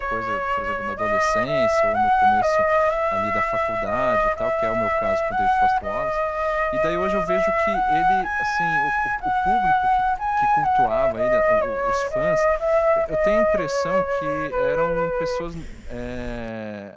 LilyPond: \new Staff \with { instrumentName = "flute" } { \time 4/4 \tempo 4 = 124 cis''2 dis''4 e''4 | fis''4 dis''4 e''2 | dis''4 e''2 fis''4 | dis''2. e''4 |
fis''4 gis''2 fis''4~ | fis''4 gis''4 fis''8 e''8 dis''4 | cis''4 dis''4 e''4 dis''4 | cis''2 b'2 | }